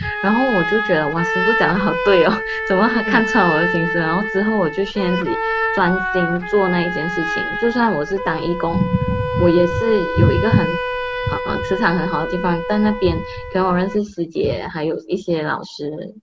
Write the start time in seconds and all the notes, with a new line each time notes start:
0.02 G#4
1.16 A4
1.75 B4
2.29 A4
4.95 B4
5.24 A4
5.81 F#4
6.41 G#4
8.16 B4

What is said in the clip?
然后我就觉得，哇，师傅讲的好对哦，怎么还看穿我的心思？然后之后我就训练自己专心做那一件事情，就算我是当义工，我也是有一个很。啊，磁场很好的地方，在那边可能我认识师姐，还有一些老师，